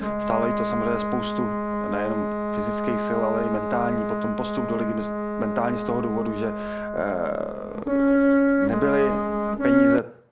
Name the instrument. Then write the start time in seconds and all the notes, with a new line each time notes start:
bassoon
0.00 G#3
7.85 C#4
8.70 G#3
9.58 C#4